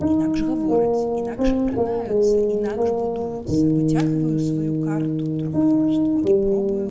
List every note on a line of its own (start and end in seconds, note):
0.00 0.68 D#4
0.68 1.37 A#3
1.38 1.72 C4
1.76 2.08 A#3
2.08 2.76 G#3
2.76 3.45 A#3
3.48 5.53 D#3
5.53 6.22 D#4
6.24 6.89 G3